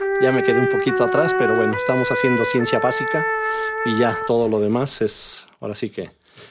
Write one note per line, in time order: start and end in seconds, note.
0.00 0.86 G4
0.86 1.72 F#4
1.72 2.58 B4
2.59 4.33 A4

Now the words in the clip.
ya me quedé un poquito atrás, pero bueno, estamos haciendo ciencia básica y ya todo lo demás es ahora sí que